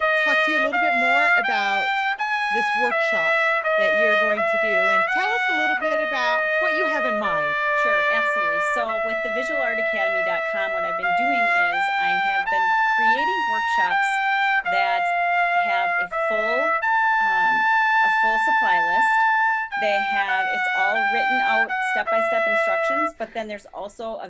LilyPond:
\new Staff \with { instrumentName = "trumpet" } { \time 4/4 \tempo 4 = 83 dis''4 f''4 g''4 gis''4 | e''4 dis''4 e''4 fis''4 | dis''2 d''2~ | d''16 e''2. f''8.~ |
f''16 g''4 a''4 ais''4 g''8.~ | g''16 f''2 e''4 a''8.~ | a''2.~ a''16 g''8. | fis''4 g''4 fis''8 e''4. | }